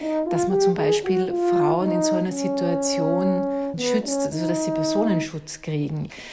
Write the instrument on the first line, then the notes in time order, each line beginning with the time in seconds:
horn
0.00 D#4
0.25 F4
0.49 G4
0.75 G#4
1.03 F#4
1.28 F4
1.78 D#4
2.26 C#4
3.77 B3
4.05 C#4
4.29 D#4